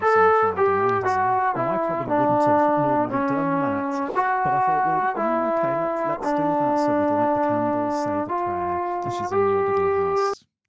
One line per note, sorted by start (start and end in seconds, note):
0.01 0.53 A4
0.56 1.03 G4
1.03 1.55 F#4
1.55 2.07 E4
2.07 3.08 D4
3.08 4.12 C#4
4.15 5.16 F#4
5.16 6.19 E4
6.23 8.28 D4
8.28 9.31 F4
9.31 10.34 G4